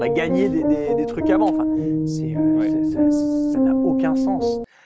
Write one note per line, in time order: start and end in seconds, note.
0.00 0.28 A#3
0.28 0.57 C4
0.60 0.86 D4
0.86 1.15 A#3
1.20 1.77 D#4
1.77 2.34 D#3
2.34 2.93 D#4
2.95 3.54 D4
3.54 4.39 C4
4.39 4.64 A#3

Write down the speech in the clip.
a gagné des, des, des trucs avant. Enfin, c'est, euh, Ouais. c'est- ça, ça n'a aucun sens.